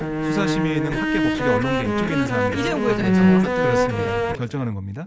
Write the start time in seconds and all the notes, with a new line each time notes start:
0.00 D#3
0.94 D#4
1.38 B3
1.62 C4
1.85 G#3
2.09 C#4
2.29 B3
2.54 A#3
2.76 G#3
3.02 F#3
3.44 B3
3.90 A#3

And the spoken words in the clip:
수사 심의는 학계 법조계 언론계 이쪽에 있는 사람들이 이재용 부회장 다 했던 거랑 같은 그렇습니다. 그거죠. 결정하는 겁니다.